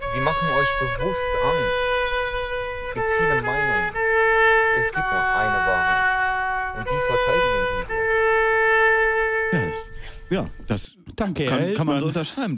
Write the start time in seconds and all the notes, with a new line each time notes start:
0.00 C#5
0.98 B4
2.95 A4
3.42 G#4
3.93 A4
4.93 F#4
6.85 B4
7.88 A4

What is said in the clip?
Sie machen euch bewusst Angst. Es gibt viele Meinungen. Es gibt nur eine Wahrheit. Und die verteidigen wir hier. Ja, das, ja, das Danke, kann, kann man so unterschreiben.